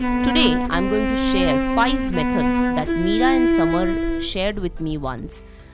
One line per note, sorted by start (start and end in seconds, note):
0.00 0.70 B3
0.70 2.12 C4
2.12 2.84 B3
2.86 4.29 E4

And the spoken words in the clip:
Today, I'm going to share five methods that Mira and Summer shared with me once